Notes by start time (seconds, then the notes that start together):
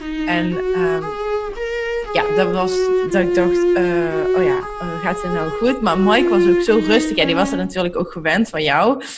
0.00 D#4
0.51 F#4
1.01 G#4
1.56 A#4
2.05 G#4
2.58 F#4
3.09 F4
4.10 F#4
4.61 G#4
5.90 F#4
6.15 F4
6.67 D#4
7.19 C#4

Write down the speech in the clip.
En um, ja, dat was dat ik dacht, uh, oh ja, uh, gaat het nou goed? Maar Mike was ook zo rustig. Ja, die was er natuurlijk ook gewend van jou.